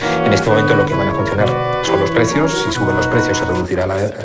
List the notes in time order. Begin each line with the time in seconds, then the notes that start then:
0.00 E3 A#3 C#4 F#4
0.45 D3 B3 F#4 B4
0.88 C#3 E4 B4 C#5
1.17 A#4
1.37 B2 F#4 B4 D5
1.83 E3 G4 C#5
2.08 E4
2.29 F#3 C#4 A#4
2.53 F#4
2.63 E4
2.72 B2 F#4 B4
2.79 D#4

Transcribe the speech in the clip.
En este momento lo que van a funcionar son los precios. Si suben los precios se reducirá la,